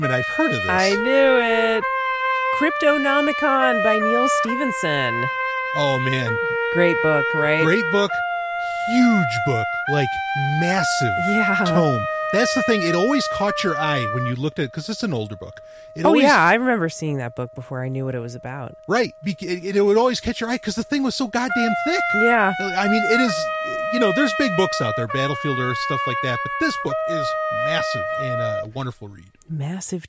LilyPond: \new Staff \with { instrumentName = "trumpet" } { \time 4/4 \tempo 4 = 67 dis''4 ais'4 c''4 d''4 | dis''8 d''8 c''2 ais'4~ | ais'4 f''2 g''4 | f''4 dis''2 d''4 |
dis''1~ | dis''1 | f''4 fis''8 f''8 dis''2 | cis''2 dis''2 | }